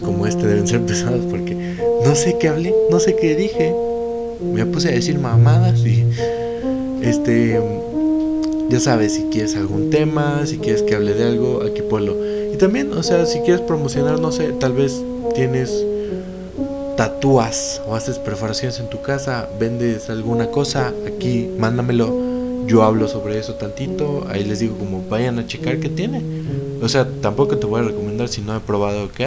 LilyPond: \new Staff \with { instrumentName = "tuba" } { \time 4/4 \tempo 4 = 68 f2 ais4 a4 | ais4 f4 ais,4 ais8 c'8 | d'8 ais8 dis'2 dis4 | gis2~ gis8. ais4 b16~ |
b4~ b16 ais8 gis8 fis8 cis'4~ cis'16~ | cis'2. ais8 gis8 | fis4 b4 cis'4 fis4~ | fis4 dis4 cis4 gis4 | }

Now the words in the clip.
como este deben ser pesados porque no sé qué hablé, no sé qué dije. Me puse a decir mamadas y este ya sabes, si quieres algún tema, si quieres que hable de algo, aquí ponlo. Y también, o sea, si quieres promocionar, no sé, tal vez tienes tatúas o haces perforaciones en tu casa, vendes alguna cosa, aquí mándamelo. Yo hablo sobre eso tantito, ahí les digo como vayan a checar qué tiene. O sea, tampoco te voy a recomendar si no he probado qué